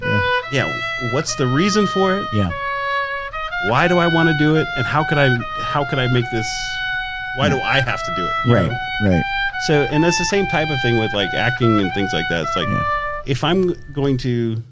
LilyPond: \new Staff \with { instrumentName = "oboe" } { \time 4/4 \tempo 4 = 145 b'4 e''2 dis''4~ | dis''2 cis''2 | dis''8 f''8 fis''2 f''4 | fis''4 dis''4 f''4 fis''4~ |
fis''2 g''4 e''4~ | e''4 fis''4 g''4 fis''8 g''8 | a''4 g''2 fis''4 | e''8 fis''16 g''16 fis''4 e''8 d''4. | }